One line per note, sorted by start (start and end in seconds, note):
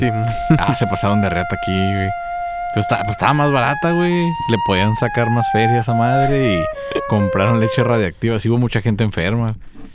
0.00 3.19 F5
3.19 4.08 G#5
4.09 4.98 A#5
4.98 5.38 G#5
5.38 5.83 G5
5.87 6.29 F5
6.29 6.73 D#5
6.74 7.18 C#5
7.18 8.06 C5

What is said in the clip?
Sí, Ah, se pasaron de reata aquí, güey. Pues, pues estaba más barata, güey. Le podían sacar más feria a madre y compraron leche radiactiva. Sí hubo mucha gente enferma.